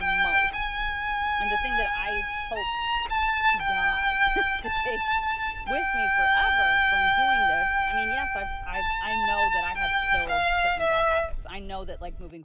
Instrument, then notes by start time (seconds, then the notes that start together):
violin
0.00 G5
0.53 G#5
2.55 A#5
3.09 A5
3.59 G5
4.63 A5
5.65 G5
8.72 A5
9.75 G5
10.28 F5
10.79 E5